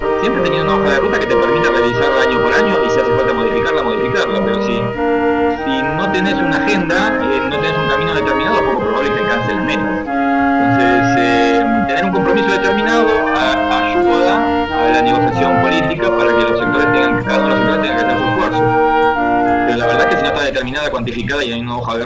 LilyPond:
<<
  \new Staff \with { instrumentName = "flute" } { \time 4/4 \tempo 4 = 94 dis''2 d''4 dis''4~ | dis''2.~ dis''8. f''16~ | f''8. g''2 gis''4~ gis''16~ | gis''8. ais''4 gis''2 f''16~ |
f''2. g''4~ | g''4 f''2 g''4 | f''8 dis''8 d''4 ais'4 dis''4 | f''8 g''16 gis''16 g''4 f''4 dis''4 | }
  \new Staff \with { instrumentName = "oboe" } { \time 4/4 ais'1~ | ais'1~ | ais'2~ ais'8. gis'8 ais'8 c''16~ | c''8. cis''4 c''2 gis'16~ |
gis'2. ais'4~ | ais'8 cis''16 d''16 c''4 ais'2 | a'4 ais'4 f'4 ais'4 | c''4 ais'4. gis'8 g'4 | }
  \new Staff \with { instrumentName = "clarinet" } { \time 4/4 g'2 f'4 g'4~ | g'2.~ g'8. d'16~ | d'8. dis'2. gis'16~ | gis'4~ gis'16 g'8 gis'4 dis'4 cis'16~ |
cis'1 | dis'2 d'4 dis'8 d'8 | c'4 f'4 d'4 dis'4~ | dis'2 d'4 ais4 | }
  \new Staff \with { instrumentName = "bassoon" } { \time 4/4 dis8 f8 g8 gis8 ais4 dis4~ | dis2~ dis8. g4 ais16~ | ais8. dis'4 cis'4 c'4 gis16~ | gis8. dis'4 gis2 cis'16~ |
cis'2. ais4 | dis4 gis4 ais4 dis4 | f4 ais,2 g4 | gis4 ais4 ais,4 dis4 | }
>>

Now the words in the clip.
siempre teniendo una hoja de ruta que te permita revisarla año por año y si hace falta modificarla, modificarla. Pero si si no tenés una agenda, eh, no tenés un camino determinado, es poco probable que alcances las metas. Entonces, eh, tener un compromiso determinado ayuda a la negociación política para que los sectores tengan, cada uno de los sectores tenga que hacer su esfuerzo. Pero la verdad es que si no está determinada, cuantificada y hay una hoja de